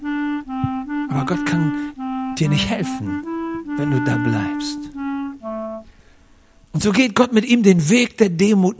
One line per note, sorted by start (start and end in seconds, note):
0.00 0.43 D4
0.44 0.85 C4
0.85 1.06 D4
1.06 1.28 C4
1.28 1.92 D4
1.95 2.38 C4
2.38 2.78 G3
2.78 3.00 C4
3.02 3.22 D4
3.22 3.63 E4
3.63 4.91 D4
4.91 5.34 C#4
5.40 5.83 A3